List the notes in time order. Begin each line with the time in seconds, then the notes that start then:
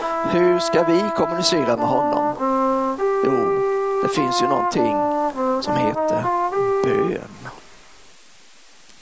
0.00 E4
1.76 D4
2.38 C4
2.98 G4
4.15 F4
4.74 D4
5.34 C4
5.64 D4
5.94 D#4
6.23 F4
6.51 G4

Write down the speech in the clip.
hur ska vi kommunicera med honom? Jo, det finns ju någonting som heter bön.